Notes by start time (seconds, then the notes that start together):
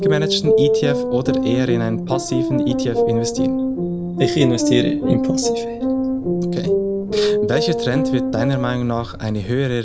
0.00 G3
0.44 A3
0.81 B3
1.25 C4
1.66 F3
2.10 F4
2.30 E4
2.50 D4
2.68 C4
2.94 A#3
3.35 C4
3.76 F3
4.17 F4
4.39 E4
4.58 D4
5.02 C4
5.42 A#3
5.80 C4
6.24 F3
6.65 G3
7.10 G#3
7.50 A#3
7.92 C4
8.35 C#4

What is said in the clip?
gemanagten ETF oder eher in einen passiven ETF investieren? Ich investiere in passiv. Okay. Welcher Trend wird deiner Meinung nach eine höhere